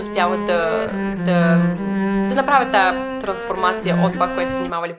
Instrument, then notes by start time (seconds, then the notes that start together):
cello
0.00 G#3
0.59 A3
0.90 G3
1.16 F3
1.76 G3
2.35 C4
3.25 A#3
3.55 A3
3.83 F3
4.15 C4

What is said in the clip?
успяват да, да, да направят тази трансформация от това, което са занимавали